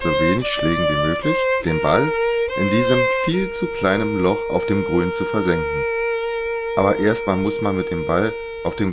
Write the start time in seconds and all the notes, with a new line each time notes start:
0.00 C5
0.41 D5
1.22 C5
1.66 A#4
2.48 C5
3.31 A#4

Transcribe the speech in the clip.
so wenig Schlägen wie möglich, den Ball in diesem viel zu kleinen Loch auf dem Grün zu versenken. Aber erstmal muss man mit dem Ball auf dem